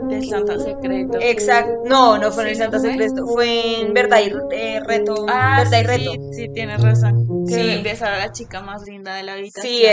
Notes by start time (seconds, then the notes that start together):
0.00 C4
0.28 G#3
0.57 C#4
0.81 C4
1.09 A#3
1.34 G#3
1.64 A#3
1.88 C4
2.14 C#4
2.72 C4
3.26 A#3
3.79 G#3
4.33 C#4
4.86 G#3
5.40 G#2
5.94 C#3
6.76 A#2
7.28 F3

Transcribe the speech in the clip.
Del Santo Secreto. Exacto, no, no fue en el ¿Sí, no Santa fue? Secreto, fue en Verdad y eh, Reto, Ah, Verdad y sí, Reto. sí, tienes razón. Que Sí, besar a la chica más linda de la sí, habitación.